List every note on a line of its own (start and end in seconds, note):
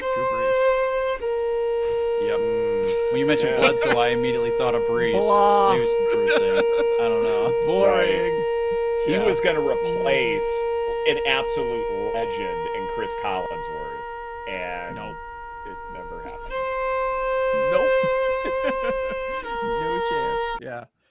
0.00 1.18 C5
1.20 16.49 A#4
16.49 19.43 C5
19.43 20.59 A#4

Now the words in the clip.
Drew Brees. Yep. Mm. When you mentioned Yeah. Bledsoe, I immediately thought of Brees. Blah. Maybe it's the Drew thing. I don't know. Boring. He Yeah. was going to replace an absolute legend in Cris Collinsworth, and Nope. it never happened. Nope. no chance. Yeah.